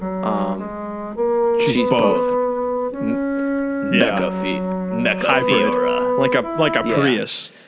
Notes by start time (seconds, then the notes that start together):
0.00 F#3
0.57 G#3
1.16 A#3
1.74 B3
2.91 C#4
4.10 F#3
5.27 B3
6.42 E4